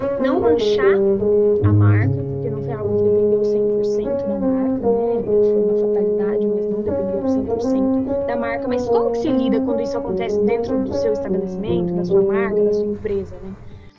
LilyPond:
\new Staff \with { instrumentName = "tuba" } { \time 4/4 \tempo 4 = 149 cis'8 c'8 ais8 gis8 g4 gis4 | gis,4 cis2 gis4~ | gis2 cis'4 c'4 | ais4 gis2.~ |
gis4 cis'4 c'8 ais8 c'4 | cis'4. b8 ais4 c'4 | cis'4 fis8 gis8 ais8 c'8 cis'4 | fis4 f4 g4 gis4 | }